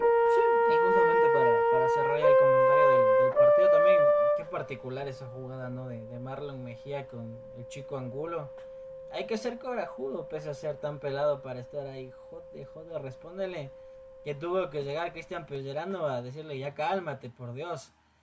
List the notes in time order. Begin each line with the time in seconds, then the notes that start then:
0.00 A#4
2.20 C5
3.35 D5
4.45 C5